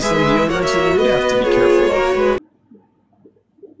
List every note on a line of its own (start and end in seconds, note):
0.00 0.49 G#3
0.00 0.48 G#4
0.00 0.48 B4
0.00 0.49 E5
0.48 0.96 A#3
0.48 1.45 F#4
0.48 0.95 C#5
0.48 0.61 F#5
0.62 0.97 E5
0.96 1.91 B3
0.96 1.44 B4
0.96 1.42 D#5
1.42 1.92 F4
1.42 1.90 G#4
1.42 2.38 C#5
1.90 2.14 A#3
1.90 2.38 F#4
1.90 2.14 A#4
2.14 2.38 G#3
2.14 2.38 B4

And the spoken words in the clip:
some deodorants that you would have to be careful of.